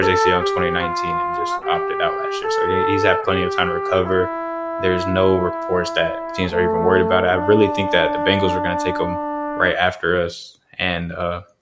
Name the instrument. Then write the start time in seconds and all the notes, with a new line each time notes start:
trombone
0.01 A4
0.40 G4
0.80 F4
1.62 G4
2.43 A4
3.25 G4
4.04 E4
6.49 A3
7.31 D4